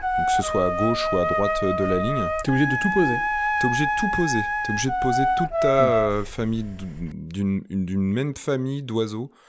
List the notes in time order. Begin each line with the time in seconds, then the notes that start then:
0.00 F#5
0.41 D#5
2.45 G#5
4.86 F#5
5.50 E5